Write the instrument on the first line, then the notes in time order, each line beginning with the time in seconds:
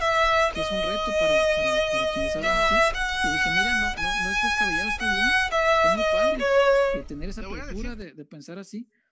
violin
0.00 E5
0.55 D#5
2.42 E5
2.94 F#5
3.97 G#5
4.99 F#5
5.51 E5
5.97 D#5
6.39 C#5